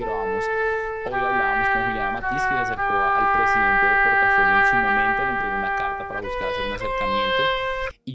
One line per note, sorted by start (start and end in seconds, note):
0.00 1.10 A4
1.10 2.21 G4
2.21 2.76 F#4
2.76 6.22 G4
6.22 6.78 B4
6.79 7.90 C5